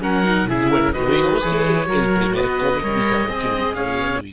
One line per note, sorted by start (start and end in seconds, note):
0.00 0.47 F#3
0.00 0.23 C#4
0.00 0.48 A#4
0.00 0.49 F#5
0.23 0.47 D#4
0.47 0.95 C#3
0.47 0.94 E4
0.47 0.70 G#4
0.47 0.92 E5
0.70 0.93 A#4
0.92 1.42 D#3
0.92 1.40 F#4
0.92 1.87 B4
0.92 1.39 D#5
1.40 1.87 E3
1.40 1.86 G#4
1.40 2.35 C#5
1.86 2.33 F#3
1.86 2.79 F#4
1.86 2.35 A#4
2.34 2.81 B3
2.34 2.82 B4
2.34 3.74 D#5
2.80 3.27 G3
2.80 3.27 A#4
2.80 3.29 C#5
3.27 3.74 C4
3.27 4.21 G#4
3.27 3.76 D#5
3.74 4.21 C#4
3.74 4.21 C#5
3.74 4.21 F5